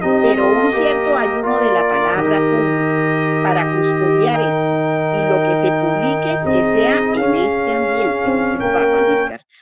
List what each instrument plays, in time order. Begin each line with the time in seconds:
0.00 tuba C4, trombone D#4, horn G4, trumpet D#5
0.36 trombone F4, horn A4
0.72 tuba A#3, trombone G4, horn A#4
1.42 trombone F4, trumpet D5
2.13 tuba D#3, trombone G4, trumpet D#5
3.61 horn G4
4.32 trombone D#4, horn A#4, trumpet G5
6.45 tuba C4, horn G#4, trumpet D#5
7.16 tuba C#4, trombone C#4, trumpet F5
8.25 tuba C4
8.58 tuba A#3, horn A#4, trumpet G5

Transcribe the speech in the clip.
Pero un cierto ayuno de la palabra pública, para custodiar esto y lo que se publique que sea en este ambiente, dice el Papa Milcar.